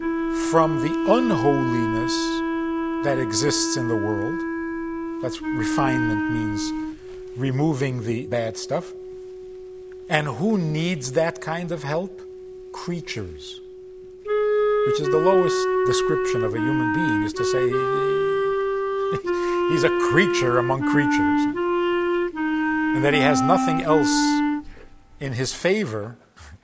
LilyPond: \new Staff \with { instrumentName = "clarinet" } { \time 4/4 \tempo 4 = 78 e'1~ | e'2. dis'4~ | dis'4 fis'2.~ | fis'1~ |
fis'2~ fis'8 gis'4 fis'8~ | fis'4. dis'4 fis'8 g'4~ | g'4 f'2 d'4 | f'4 dis'4 c'4 d'4 | }